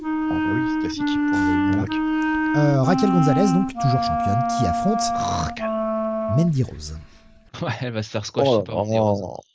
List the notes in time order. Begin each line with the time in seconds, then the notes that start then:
0.00 D#4
0.95 D4
1.85 D#4
2.78 C4
3.73 A#3
5.57 A3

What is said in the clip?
Ah bah oui, c'est classique pour un voilà. euh, Raquel Gonzalez, donc toujours championne, qui affronte Raquel. Mandy Rose. Ouais, elle va se faire squash oh, par Mandy Rose.